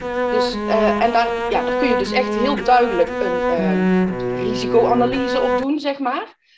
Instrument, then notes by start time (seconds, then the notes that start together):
cello
0.00 B3
0.52 G#3
1.03 A#3
1.52 B3
2.06 G#3
2.59 A#3
3.07 B3
3.57 F#3
4.10 B2
5.15 B3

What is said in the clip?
Dus, uh, en daar, ja, daar kun je dus echt heel duidelijk een uh, risicoanalyse op doen, zeg maar.